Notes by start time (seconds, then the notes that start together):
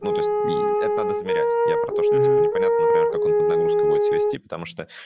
0.01 G#4
1.25 A#4
1.90 G#4
2.51 A#4
3.10 G#4